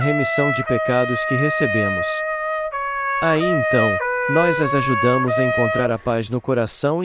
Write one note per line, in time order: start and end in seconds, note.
0.00 0.64 E5
0.66 2.71 D#5
2.71 3.35 C#5
3.39 4.00 D#5
4.00 4.62 B4
4.62 5.26 C#5
5.27 5.91 D#5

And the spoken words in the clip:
remissão de pecados que recebemos. Aí então, nós as ajudamos a encontrar a paz no coração